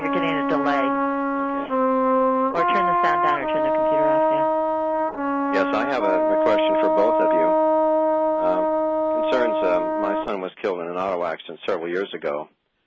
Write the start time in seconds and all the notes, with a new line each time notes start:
0.00 C#4
1.68 C4
2.57 F4
3.41 D#4
5.13 C#4
5.98 D#4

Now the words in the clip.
You're getting a delay. Okay. Or turn the sound down or turn the computer off, yeah. Yes, I have a, a question for both of you. Um, concerns um, my son was killed in an auto accident several years ago.